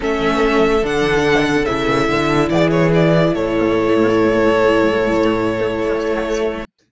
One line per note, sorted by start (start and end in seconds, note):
0.00 0.82 A3
0.00 0.81 C#4
0.00 2.48 A4
0.00 0.85 E5
0.82 1.65 D3
0.82 1.66 D4
0.82 1.65 F#5
1.65 2.07 C#3
1.65 6.65 E4
1.65 2.48 E5
2.07 2.49 D3
2.49 3.32 E3
2.49 3.33 G#4
2.49 2.70 D5
2.70 2.91 C#5
2.94 3.35 D5
3.33 5.84 A2
3.33 6.65 A4
3.33 6.65 C#5
5.84 6.65 A3